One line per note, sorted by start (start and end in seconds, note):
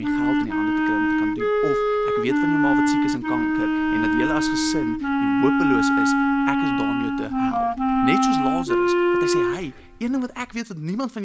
0.00 0.45 D4
0.48 1.36 D#4
1.36 2.26 G#4
2.26 3.17 D4
3.21 5.00 D#4
5.00 7.27 C#4
7.29 7.51 C4
7.51 7.74 A#3
7.76 8.67 C4
8.67 9.57 F4